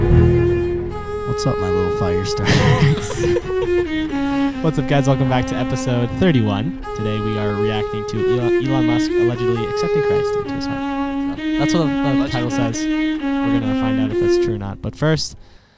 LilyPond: \new Staff \with { instrumentName = "viola" } { \time 4/4 \tempo 4 = 132 f'2 gis'2~ | gis'2. f'8 fis'8 | f'8 dis'8 cis'4 c'2~ | c'2. gis'4~ |
gis'2 fis'8 f'8 dis'4 | f'8 fis'8 gis'2 cis'4~ | cis'4 dis'4 cis'4 dis'8 cis'8 | dis'4 cis'4 c'4 f'4 | }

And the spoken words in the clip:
What's up, my little fire starters? What's up, guys? Welcome back to episode 31. Today we are reacting to Elon- Elon Musk allegedly accepting Christ into his heart. So that's what the, the title says. We're going to find out if that's true or not. But first,